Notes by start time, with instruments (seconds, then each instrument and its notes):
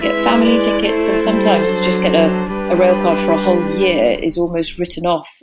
0.00 cello G#3, viola E4, violin B4 E5
0.42 violin D5
0.82 cello A3, violin A4 C5
1.24 cello G3
1.64 cello F#3, viola D4
2.46 cello G3, violin G4 B4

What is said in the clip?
get family tickets, and sometimes to just get a, a rail card for a whole year is almost written off